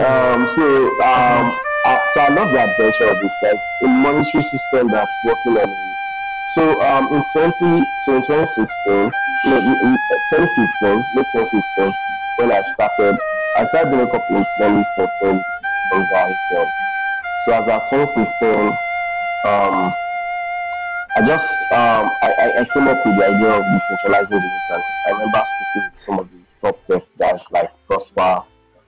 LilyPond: \new Staff \with { instrumentName = "trumpet" } { \time 4/4 \tempo 4 = 74 ais'4 c''4 d''4 dis''4 | f''2 g''2~ | g''2~ g''8. f''8 g''8.~ | g''16 gis''4 g''2~ g''8 f''16~ |
f''16 dis''8 f''2~ f''8 g''8.~ | g''4~ g''16 f''2~ f''8.~ | f''2 g''2 | f''2 g''2 | }